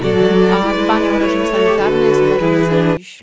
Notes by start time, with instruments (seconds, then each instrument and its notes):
0.00 cello F#3, viola F#4, violin A4 D5
0.60 cello G#3, viola E4, violin B4
1.21 cello A3, violin C#5
1.51 viola F#4, violin A4
1.66 viola G4
1.78 cello D3, viola F#4, violin B4
2.39 cello E3, viola E4, violin G#4
2.69 viola D4